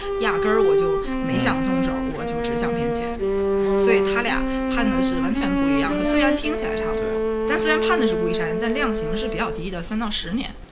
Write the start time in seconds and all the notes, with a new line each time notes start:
0.00 G4
1.04 C4
2.17 A#3
3.19 G3
4.27 C4
5.34 C#4
5.87 D4
6.42 A3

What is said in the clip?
压根儿我就没想动手，我就只想骗钱，哦所以他俩判的是完全不一样的。虽然听起来差不多对，但虽然判的是故意杀人，但量刑是比较低的，三到十年。